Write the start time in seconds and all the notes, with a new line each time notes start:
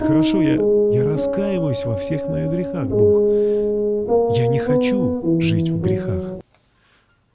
0.00 D#4
0.56 G#3
1.14 C#4
2.90 G#3
4.08 A#3
4.66 B3
5.22 E3
5.81 F#3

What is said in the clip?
хорошо, я, я раскаиваюсь во всех моих грехах, Бог. Я не хочу жить в грехах.